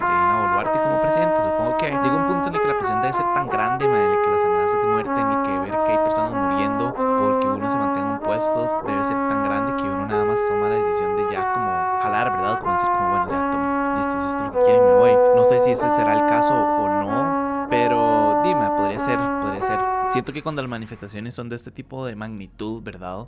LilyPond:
\new Staff \with { instrumentName = "trombone" } { \time 4/4 \tempo 4 = 95 f'4 dis'2 cis'4 | gis'8 fis'8 f'8 fis'8 gis'2 | cis'4 dis'4 cis'4 c'4 | cis'4 dis'4 cis'2 |
gis'2 fis'2 | f'4 cis'2 b4~ | b4 d'2 cis'4 | d'2 cis'4 fis'4 | }